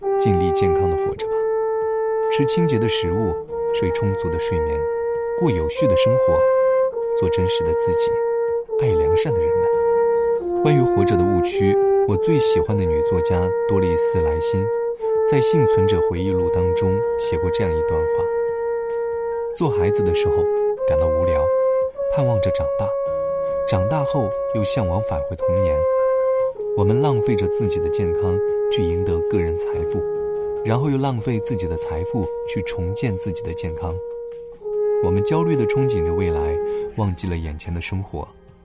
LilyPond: \new Staff \with { instrumentName = "horn" } { \time 4/4 \tempo 4 = 52 g'4 a'2 ais'4~ | ais'4 c''4 ais'4. a'8 | ais'4 f'4 g'8 a'8 ais'4~ | ais'4 a'4 ais'2~ |
ais'4 gis'4 c''4 cis''4~ | cis''2 c''4 gis'4~ | gis'2. ais'4~ | ais'2 gis'2 | }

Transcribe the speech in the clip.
尽力健康的活着吧，吃清洁的食物，睡充足的睡眠，过有序的生活，做真实的自己，爱良善的人们。关于活着的误区，我最喜欢的女作家多丽丝莱辛，在《幸存者回忆录》当中写过这样一段话：做孩子的时候感到无聊，盼望着长大。长大后又向往返回童年，我们浪费着自己的健康去赢得个人财富，然后又浪费自己的财富去重建自己的健康。我们焦虑的憧憬着未来，忘记了眼前的生活，